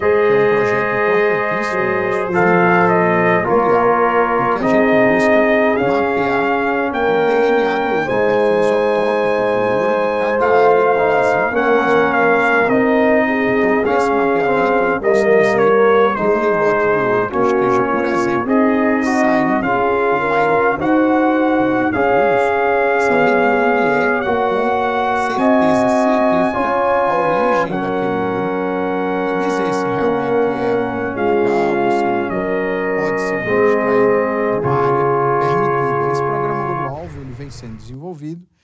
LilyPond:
<<
  \new Staff \with { instrumentName = "trumpet" } { \time 4/4 \tempo 4 = 52 dis''2 f''8 dis''8 cis''4 | dis''4 f''4 g''4 gis''4~ | gis''4 f''4 fis''8 f''8 dis''4 | f''4 dis''8 cis''8 c''4 cis''4 |
dis''4 f''4 fis''4 f''4~ | f''4 fis''4 gis''2 | fis''2. f''4 | dis''2 cis''2 | }
  \new Staff \with { instrumentName = "horn" } { \time 4/4 c''2. ais'4 | gis'2 ais'4 c''4~ | c''2 ais'4. gis'8~ | gis'4 ais'4 gis'4 fis'8 f'8 |
dis'4 gis'8 ais'8 c''4 cis''4~ | cis''2 dis''4 cis''8 b'8 | ais'2. f'4 | ais'4 gis'2. | }
  \new Staff \with { instrumentName = "trombone" } { \time 4/4 gis'2 a'4 f'4 | dis'4 cis'2 dis'4~ | dis'4 f'8 dis'8 cis'4 dis'4 | cis'8 c'8 ais4 dis'4 cis'4 |
gis'8 fis'8 f'4 fis'4 gis'4~ | gis'4 fis'2 f'4 | cis'1~ | cis'4 c'4 f'2 | }
  \new Staff \with { instrumentName = "tuba" } { \time 4/4 gis4. fis8 f4 ais4 | c'4 cis'4 ais4 gis4~ | gis4 a4 ais4 c'4 | cis'4 g4 gis4 ais4 |
c'4 cis'4 dis'4 cis'4 | b4 ais4 c'4 cis'4 | fis2 ais4 gis4 | fis4 gis4 cis2 | }
>>